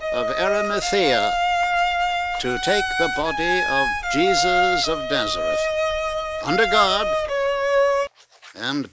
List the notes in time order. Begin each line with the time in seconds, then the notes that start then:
0.00 D#5
0.81 F5
2.42 F#5
3.25 G#5
4.02 F5
4.84 D#5
6.46 F5
6.87 D#5
7.28 C#5